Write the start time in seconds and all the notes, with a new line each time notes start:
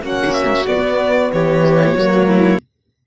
0.00 A#3 C#4 F#4 F#5
0.33 E5
0.66 B3 D5
1.32 E3 G4 C#5
1.95 F#3 A#3 F#4
2.27 E4